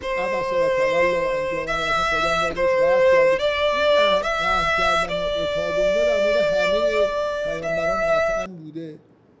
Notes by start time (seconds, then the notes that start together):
0.02 C5
1.66 E5
2.56 C5
3.39 D5
4.23 E5
5.08 D5
7.62 E5